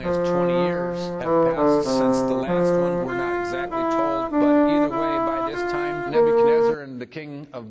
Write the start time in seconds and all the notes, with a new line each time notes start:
0.03 F3
1.23 E3
1.55 D3
1.83 C3
2.46 F3
3.06 F4
3.70 E4
4.30 D4
4.90 E4
5.52 F4
6.12 A#3